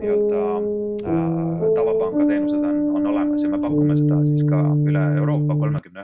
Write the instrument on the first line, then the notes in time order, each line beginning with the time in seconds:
tuba
0.00 G#3
1.06 E3
1.59 A3
2.12 D4
3.68 D3